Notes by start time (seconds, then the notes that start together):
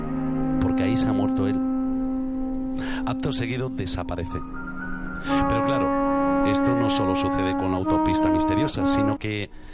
0.00 C4
5.22 C#4
7.82 D#4
8.74 C#4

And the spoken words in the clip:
porque ahí se ha muerto él. Acto seguido desaparece. Pero claro, esto no solo sucede con la autopista misteriosa, sino que